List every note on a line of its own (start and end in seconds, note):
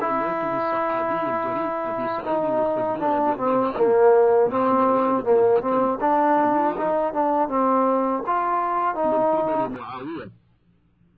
0.00 2.25 E4
2.25 2.99 D#4
2.99 3.36 D4
3.37 3.74 C4
3.75 4.50 A#3
4.50 5.23 C4
5.23 5.61 A#3
5.61 5.98 C4
6.00 6.75 D4
6.76 7.13 D#4
7.13 7.48 D4
7.48 8.23 C4
8.26 8.95 F4
8.95 9.70 D#4